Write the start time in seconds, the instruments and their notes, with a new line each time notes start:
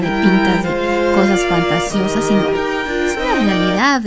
0.00 cello G3, viola E4, violin A#4 G5
0.62 cello G#3, viola F4, violin C5 F5
1.28 cello A#3, violin D5
1.90 cello D#3, viola G4, violin A#4 D#5
2.55 cello D#4, violin G5
2.86 cello D4, viola F4
3.14 cello C4, viola D#4, violin D#5
3.48 cello A#3, violin D5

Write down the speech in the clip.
de pintas de cosas fantasiosas sino es una realidad